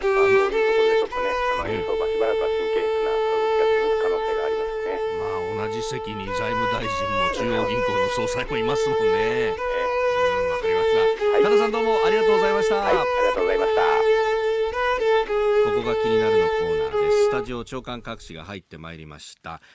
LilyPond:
\new Staff \with { instrumentName = "violin" } { \time 4/4 \tempo 4 = 110 g'4 a'4 b'4 a'4~ | a'1~ | a'2.~ a'8 b'8~ | b'8 cis''4 b'2 a'8~ |
a'4. b'2 a'8~ | a'8 gis'4 a'2 b'8~ | b'8 a'2~ a'8 b'8 a'8 | gis'4 a'2 gis'4 | }